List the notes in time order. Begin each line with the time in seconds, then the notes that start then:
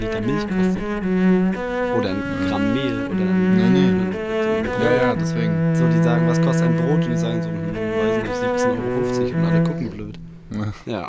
0.00 A3
0.22 G#3
0.49 F#3
0.79 G#3
1.02 F#3
1.55 B3
2.06 C#4
3.10 F#3
4.12 A3
4.66 B3
5.15 E3
7.74 A3
8.26 B3
8.78 B2
9.32 E3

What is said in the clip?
Liter Milch kostet. Oder ein Gramm Mehl oder ein, Nee, nee. ein, ein Brot. Ja, ja, deswegen. So, die sagen, was kostet ein Brot? Und die sagen so, hm, weiß nicht, 17,50 Euro. Und alle gucken blöd. Ja. Ja,